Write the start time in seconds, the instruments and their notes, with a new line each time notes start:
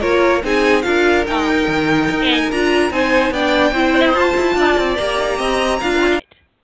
0.00 cello A#3, viola F4, violin A#4 C#5
0.43 cello C4, viola D#4, violin G#4 G#5
0.82 cello D4, viola F4, violin A#4 F5
1.26 cello D#4, viola D#4, violin G5
1.67 cello D#3
2.10 cello D#4
2.30 violin G#5
2.51 cello D4, viola F4, violin A#5
2.90 cello C4, viola D#4, violin C5 G#5
3.30 cello B3, viola D4, violin D5 G5
3.72 cello C4, viola E4, violin C5
4.13 cello F4, viola F4, violin A5
4.37 cello E4
4.54 cello D4, violin D5
4.77 cello C4
4.96 cello A#3, viola G4, violin A#5
5.37 cello C4, violin D#5
5.80 cello D4, viola F4, violin F5